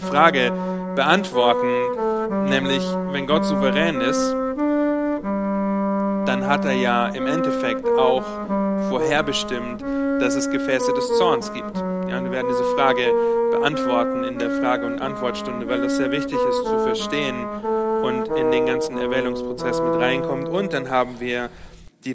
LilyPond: \new Staff \with { instrumentName = "bassoon" } { \time 4/4 \tempo 4 = 92 fis2 b4 a8 g8 | fis4 g4 c'4 d'4 | g2. c'4 | ais8 gis8 g8. dis16 gis4 cis'4~ |
cis'8 b8 ais8 gis8 fis4 b4 | ais4 c'4 cis'4 gis4 | cis'4 b8 a8 gis4 a4 | dis4 b,4 e2 | }